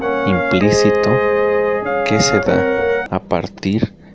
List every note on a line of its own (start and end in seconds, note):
0.00 0.61 A#3
0.00 0.60 C#4
0.00 0.61 C#5
0.00 0.31 F#5
0.31 0.60 F5
0.60 1.81 G#3
0.60 2.43 G#4
0.60 1.83 C5
0.60 1.83 D#5
1.81 2.42 C#4
1.81 3.06 C#5
1.81 2.46 F5
2.45 2.76 C4
2.45 3.06 A#4
2.45 3.06 F#5
2.77 3.06 A#3